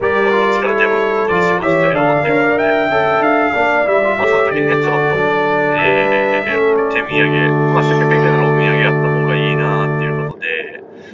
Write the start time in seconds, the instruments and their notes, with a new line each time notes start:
0.00 tuba G3, trombone G4, horn A#4, trumpet D5
0.31 trombone F4
0.64 trombone E4, horn A4, trumpet C#5
1.27 tuba F3, trombone F4, trumpet D5
1.61 tuba E3, trombone G4, horn C#5, trumpet E5
1.92 tuba D3, trombone A4, horn D5, trumpet F5
2.23 tuba D4, trombone A#4, horn C#5
2.43 horn D5
2.56 horn E5, trumpet G5
2.89 tuba C#4, trombone A4
3.19 tuba D4, trumpet F5
3.54 tuba A#3, trombone D4, horn D5
3.84 tuba G3, trombone E4, trumpet E5
4.04 trombone F4
4.18 tuba A3, trombone G4, horn C#5
4.50 tuba D3, horn A4, trumpet D5
4.82 trombone F#4
5.12 tuba F#3, trombone D4
5.77 tuba G3, horn B4, trumpet E5
6.43 tuba A3, trombone C#4, horn A4
6.76 trumpet D5
7.07 tuba D3, trombone A3, horn F#4